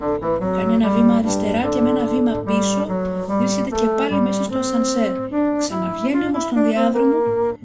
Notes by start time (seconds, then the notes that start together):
0.00 D3
0.21 E3
0.39 F#3
0.82 G3
1.22 G2
1.61 D3
2.45 G3
2.87 F#3
3.27 G3
3.70 A3
4.09 G3
4.50 C4
5.30 D4
5.70 E4
6.13 F4
6.33 E4
6.54 D4
6.75 C4
6.93 A#3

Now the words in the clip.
Κάνει ένα βήμα αριστερά και με ένα βήμα πίσω βρίσκεται και πάλι μέσα στο ασανσέρ. Ξαναβγαίνει όμως στον διάδρομο